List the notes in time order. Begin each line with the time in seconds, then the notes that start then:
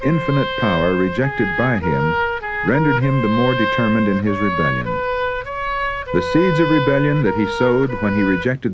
0.00 C5
1.21 G#4
1.81 A#4
2.40 G#4
2.72 A#4
3.01 C5
4.25 C#5
4.84 B4
5.45 C#5
6.06 B4
7.25 A#4
7.88 B4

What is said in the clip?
infinite power rejected by him rendered him the more determined in his rebellion. The seeds of rebellion that he sowed when he rejected